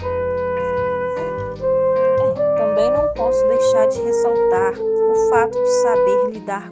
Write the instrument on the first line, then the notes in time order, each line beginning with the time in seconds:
horn
0.01 B4
1.60 C5
2.35 D5
3.16 C5
3.95 A#4
4.76 A4
5.51 B4